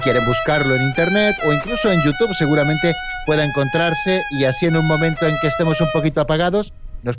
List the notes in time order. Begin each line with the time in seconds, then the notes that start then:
0.00 E5
0.47 F#5
0.94 G5
1.38 E5
1.66 D#5
1.86 E5
2.11 F#5
3.26 G#5
4.68 F#5
5.16 E5
5.63 D#5